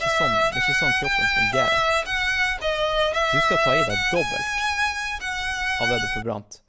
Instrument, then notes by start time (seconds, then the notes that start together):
violin
0.00 E5
0.52 F#5
1.03 G5
1.52 E5
2.05 F#5
2.61 D#5
3.13 E5
3.89 F#5
4.15 G#5
5.20 F#5